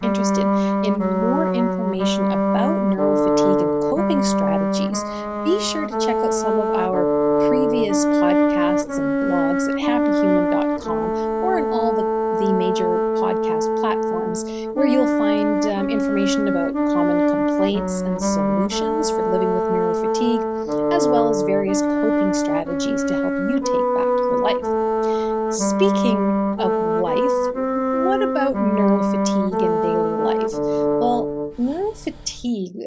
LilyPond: \new Staff \with { instrumentName = "bassoon" } { \time 4/4 \tempo 4 = 61 g4 fis4 g4 d4 | g4 gis4 a4 d4 | d'4 cis'4 d'4 a4~ | a2. d'4 |
cis'4 d'4 fis8 g8 a4~ | a4 d4 d'4 cis'4 | b4 a4 g4 a8 b8 | c'4 g4 a4 d4 | }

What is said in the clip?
interested in more information about neurofatigue and coping strategies, be sure to check out some of our previous podcasts and blogs at happyhuman.com or on all the, the major podcast platforms where you'll find um, information about common complaints and solutions for living with neurofatigue, as well as various coping strategies to help you take back your life. Speaking of life, what about neurofatigue in daily life? Well, neurofatigue,